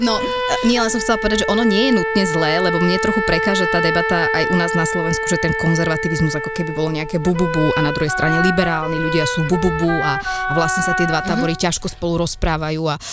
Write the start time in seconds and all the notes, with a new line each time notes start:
0.00 B4
0.74 A4
7.34 B4
8.06 F#4
8.81 B4
9.51 A4
9.87 G4
10.23 F#4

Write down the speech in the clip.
No, nie, len som chcela povedať, že ono nie je nutne zlé, lebo mne trochu prekáža tá debata aj u nás na Slovensku, že ten konzervativizmus ako keby bolo nejaké bububu a na druhej strane liberálni ľudia sú bububu a, a vlastne sa tie dva tábory mm-hmm. ťažko spolu rozprávajú a